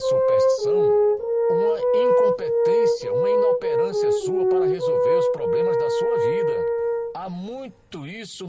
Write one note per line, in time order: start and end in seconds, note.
0.00 0.58 C5
0.58 1.18 G#4
1.19 1.78 A#4
1.78 2.38 B4
2.38 2.98 A#4
3.00 3.60 B4
3.61 3.90 A#4
3.90 4.19 G#4
4.19 4.78 F#4
4.78 5.38 B4
5.38 7.18 A#4